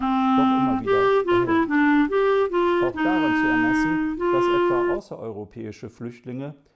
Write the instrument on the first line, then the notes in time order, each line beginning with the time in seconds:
clarinet
0.00 C4
0.84 G4
1.24 F4
1.45 E4
1.67 D4
2.09 G4
2.49 F4
2.93 D#4
4.16 F4